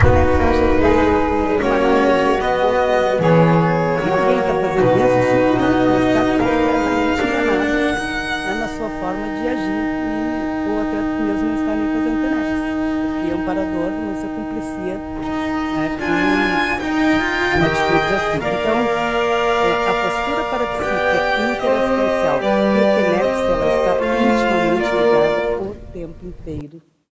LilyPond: <<
  \new Staff \with { instrumentName = "violin" } { \time 4/4 \tempo 4 = 75 b'2 cis''4 dis''4 | cis''2 b'4 dis''4 | f''4. fis''4. g''4~ | g''1~ |
g''1 | gis''4 g''2 f''4~ | f''2 g''4 dis''4 | d''4 dis''4 f''4 d''4 | }
  \new Staff \with { instrumentName = "saxophone" } { \time 4/4 fis'4 gis'4 fis'2 | gis'4 fis'2. | b'4 ais'2.~ | ais'1~ |
ais'1~ | ais'2 dis''4 d''4~ | d''2. c''4 | b'4 c''2 ais'4 | }
  \new Staff \with { instrumentName = "cello" } { \time 4/4 dis'2 cis'4 b4~ | b4 ais4 dis'2~ | dis'4 d'4 dis'2~ | dis'1~ |
dis'1 | f'4 dis'8 f'8 g'8 gis'8 ais'4~ | ais'2 g'2~ | g'2 f'2 | }
  \new Staff \with { instrumentName = "double bass" } { \time 4/4 b8 ais8 gis4 ais4 b4 | e4 fis4 b,4 b4 | ais8 gis8 ais4 dis2~ | dis1~ |
dis2. dis'4 | d'4 dis'4 dis4 ais4~ | ais2 b4 c'4 | g4 c'8 ais8 a4 ais4 | }
>>